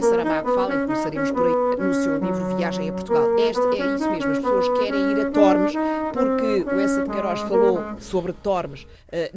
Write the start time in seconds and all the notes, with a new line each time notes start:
0.00 A#3
0.22 D#4
0.44 B3
0.67 C#4
0.87 D#4
1.14 C#4
1.33 B3
1.76 C#4
2.20 F#3
3.07 A#3
3.53 B3
3.78 C#4
3.99 D#4
4.19 C#4
4.43 B3
4.87 C#4
5.32 D4
5.73 D#4
6.14 C4
6.65 C#4
7.07 G#3
7.51 A#3
7.73 G#3